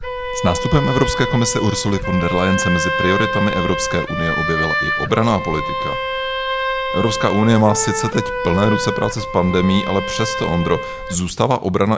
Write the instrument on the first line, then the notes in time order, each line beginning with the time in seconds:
oboe
0.02 B4
2.03 C5
4.06 D5
5.09 C5
7.64 A4
8.12 B4
9.16 C5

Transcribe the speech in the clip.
S nástupem Evropské komise Ursuly von der Leyen se mezi prioritami Evropské unie objevila i obraná politika. Evropská unie má sice teď plné ruce práce s pandemí, ale přesto, Ondro, zůstává obrana